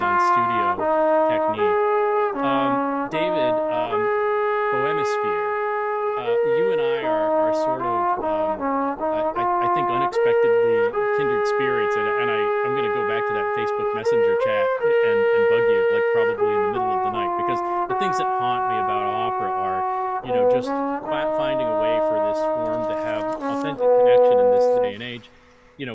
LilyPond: \new Staff \with { instrumentName = "trombone" } { \time 4/4 \tempo 4 = 77 f'4 dis'4 gis'4 cis'4 | dis'4 gis'2. | ais'4 dis'4 f'8 dis'8 cis'8 dis'8 | f'4 ais'4 gis'2~ |
gis'2 ais'8 c''8 ais'4~ | ais'4 gis'8 fis'8 f'4 fis'4~ | fis'2 b8 cis'8 dis'4~ | dis'2 cis'8 b4. | }